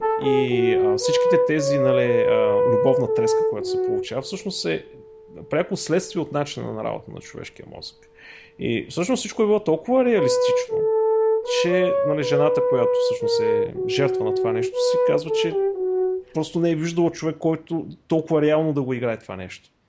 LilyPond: \new Staff \with { instrumentName = "horn" } { \time 4/4 \tempo 4 = 118 a'8 gis'8 fis'4 b'4 cis''4 | b'2 a'4 fis'4 | a'1~ | a'1~ |
a'1 | b'4 a'4. b'8 cis''4 | b'2 ais'4 fis'4~ | fis'4 b'4 a'8 g'8 fis'4 | }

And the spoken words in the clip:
и а, всичките тези нали, а, любовна треска, която се получава, всъщност е пряко следствие от начина на работа на човешкия мозък. И всъщност всичко е било толкова реалистично, че нали, жената, която всъщност е жертва на това нещо, си казва, че просто не е виждала човек, който толкова реално да го играе това нещо.